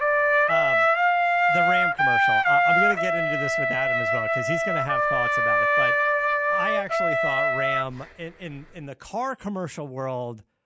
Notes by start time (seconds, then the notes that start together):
0.00 D5
0.48 E5
0.95 F5
1.97 G5
2.44 F5
2.96 E5
4.88 D5
6.89 E5